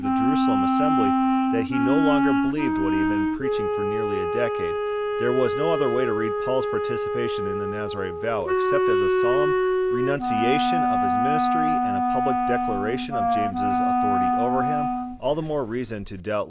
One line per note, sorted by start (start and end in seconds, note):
0.00 1.67 C4
1.67 2.52 C#4
2.54 3.36 D#4
3.36 8.43 G#4
8.45 10.14 F#4
10.17 13.08 B3
13.08 13.51 A#3
13.51 15.20 B3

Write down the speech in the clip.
the Jerusalem assembly that he no longer believed what he had been preaching for nearly a decade. There was no other way to read Paul's participation in the Nazarite vow except as a solemn renunciation of his ministry and a public declaration of James's authority over him. All the more reason to doubt